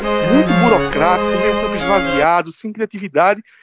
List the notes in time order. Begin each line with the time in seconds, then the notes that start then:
0.00 G#3 G#4 C5 D#5
0.25 F#3
0.46 F3 C#5 F5
0.68 C#3
0.79 F#5
0.90 G#3 C5 D#5
1.79 C#4 C#5 F5
2.03 C5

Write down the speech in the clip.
muito burocrático, meio campo esvaziado, sem criatividade.